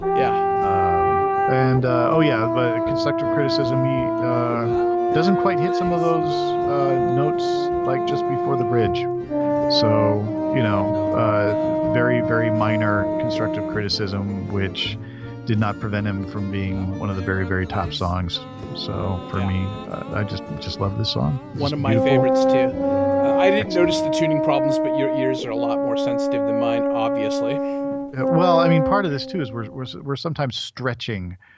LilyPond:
\new Staff \with { instrumentName = "horn" } { \time 4/4 \tempo 4 = 66 g'2 e'2~ | e'4 f'2.~ | f'2~ f'16 d'4 dis'8.~ | dis'2.~ dis'16 cis'8.~ |
cis'1~ | cis'1 | c'4 cis'4 dis'2 | cis'2. c'4 | }